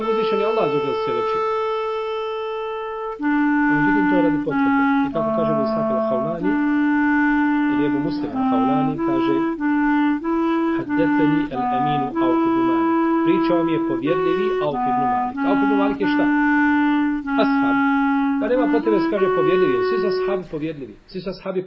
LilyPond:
\new Staff \with { instrumentName = "clarinet" } { \time 4/4 \tempo 4 = 94 a'1~ | a'4 d'2 cis'4 | a2 d'2~ | d'4 c'4 e'4 d'4 |
e'4 d'4 b4 e'4~ | e'2 fis'4 b4 | cis'4 d'2 cis'4~ | cis'4 d'8 e'8 fis'2 | }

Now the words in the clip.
mu uzvišen je Allah zaođel svjedoči. No, međutim, to je radi potvrde. I kako kaže Bo Isak al-Haulani, ili Ebu Muslim al-Haulani, kaže Haddeseni al-Aminu Auf ibn Malik. Pričao mi je povjerljivi Auf ibn Malik. Auf ibn Malik je šta? Ashab. Pa nema potrebe se kaže povjerljivi, jer svi su ashabi povjerljivi, svi su ashabi